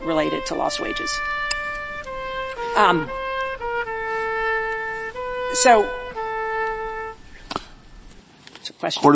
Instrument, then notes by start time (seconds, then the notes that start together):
oboe
0.00 C5
0.52 D5
2.05 C5
2.56 A#4
3.06 C5
3.59 A#4
3.85 A4
5.14 B4
6.15 A4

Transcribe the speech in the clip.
related to lost wages. Um, so, Court